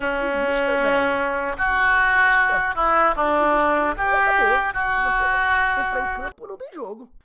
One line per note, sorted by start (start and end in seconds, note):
0.00 1.56 C#4
1.57 2.75 F#4
2.75 3.14 E4
3.16 3.95 D4
3.97 4.73 G4
4.73 6.31 F#4